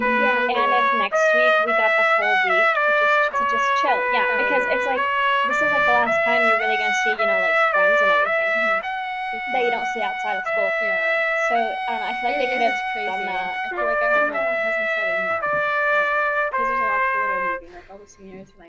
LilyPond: \new Staff \with { instrumentName = "trumpet" } { \time 4/4 \tempo 4 = 109 b'4 cis''4 dis''4 e''4 | fis''8 e''8 d''4 cis''4 b'4~ | b'4 cis''4 d''4 e''4 | fis''4 e''4 d''4 e''4 |
fis''2. e''4~ | e''4 fis''2.~ | fis''4 d''4 e''2 | d''2 c''2 | }